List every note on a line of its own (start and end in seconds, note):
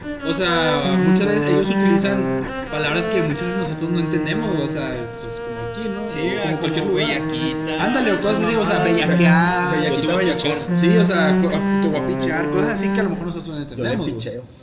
0.02 0.20 D4
0.20 0.41 C#4
0.44 0.83 B3
0.83 1.23 F#3
1.23 1.64 D3
1.64 2.02 G3
2.02 2.43 C3
2.48 2.66 C4
2.66 2.87 A#3
2.89 3.30 A3
3.31 3.69 A#3
3.69 4.93 D#3
4.94 6.98 A#3
6.98 7.81 D#3
7.83 8.02 D#4
8.02 8.22 D4
8.22 8.42 C4
8.44 8.64 A#3
8.66 9.04 A3
9.04 9.45 F3
9.49 10.68 A#3
10.68 11.08 F3
11.08 11.49 F#3
11.52 11.91 G3
11.91 12.32 C3
12.32 12.73 D3
12.74 13.15 G3